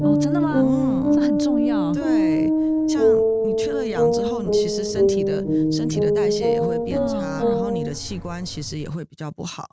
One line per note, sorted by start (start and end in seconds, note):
0.00 0.49 D4
0.52 1.01 C4
1.01 1.99 D4
2.00 2.97 D#4
2.97 3.95 A3
3.95 4.44 A#3
4.45 4.94 G#3
4.95 5.44 G3
5.44 5.93 D#3
5.95 6.41 G#3
6.41 6.90 A#3
6.91 7.39 C#4
7.39 7.89 A#3